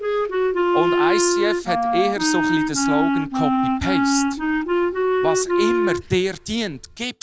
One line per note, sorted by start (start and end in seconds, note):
0.00 0.27 G#4
0.29 0.53 F#4
0.53 1.62 F4
1.64 2.16 A#3
2.16 2.70 D#4
2.71 3.26 C#4
3.31 3.80 C4
3.80 4.35 C#4
4.36 4.64 D#4
4.65 4.91 F4
4.91 5.45 F#4
5.45 6.00 F4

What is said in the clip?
Und ICF hat eher so ein den Slogan Copy-Paste. Was immer dir dient, gib